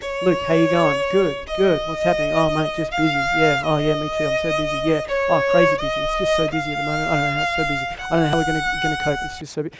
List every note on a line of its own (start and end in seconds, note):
0.01 1.46 C#5
1.47 2.91 D#5
2.91 3.63 F5
3.63 5.07 D#5
5.08 5.78 C#5
5.78 6.50 D#5
6.51 7.96 F5
7.98 9.41 F#5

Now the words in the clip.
Luke, how you going? Good, good. What's happening? Oh, mate, just busy. Yeah. Oh, yeah, me too. I'm so busy. Yeah. Oh, crazy busy. It's just so busy at the moment. I don't know how it's so busy. I don't know how we're going to cope. It's just so.